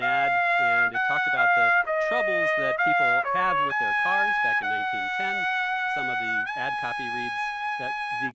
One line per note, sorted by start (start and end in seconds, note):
0.00 0.92 F5
0.93 1.37 F#5
1.37 1.83 F5
1.86 2.77 D#5
2.77 3.23 F5
3.24 3.70 C#5
3.70 4.62 G#5
4.62 6.45 F#5
6.45 8.30 G#5